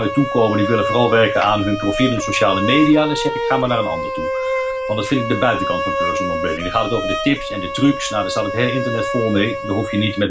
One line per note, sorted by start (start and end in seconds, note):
0.00 1.46 C#5
1.46 2.19 D#5
2.19 2.91 C#5
2.91 3.65 A#4
3.68 5.13 C5
5.13 6.59 C#5
6.59 7.32 D#5
7.35 10.23 C#5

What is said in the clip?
mij toe komen die willen vooral werken aan hun profiel in sociale media, dan zeg ik: ga maar naar een ander toe. Want dat vind ik de buitenkant van personal branding. Dan gaat het over de tips en de trucs. Nou, daar staat het hele internet vol mee. Daar hoef je niet met